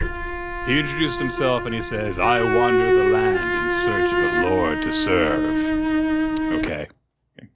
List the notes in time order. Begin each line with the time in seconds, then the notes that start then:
0.02 F4
2.23 F#4
3.33 F4
4.43 D#4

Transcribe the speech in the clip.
He introduced himself and he says, I wander the land in search of a lord to serve. Okay.